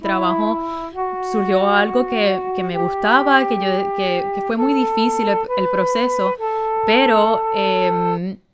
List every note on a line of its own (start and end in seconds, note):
0.01 0.92 E4
0.92 2.71 F#4
2.71 4.52 G4
4.55 5.46 A4
5.46 6.37 B4
6.37 8.18 A4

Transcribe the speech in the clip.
trabajo surgió algo que, me gustaba, que, yo, que, fue muy difícil el, proceso, pero em,